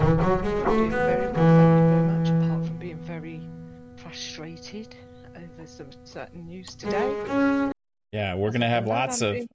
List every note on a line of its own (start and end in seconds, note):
0.00 0.19 E3
0.21 0.43 F#3
0.43 0.65 G#3
0.68 0.90 A3
0.90 1.35 B3
1.35 2.66 E3
2.66 6.84 B3
6.84 7.27 G#3
7.27 7.71 C#4